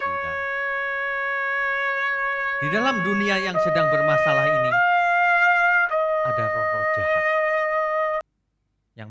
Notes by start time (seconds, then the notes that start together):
0.00 C#5
3.53 D#5
4.71 F5
5.89 D#5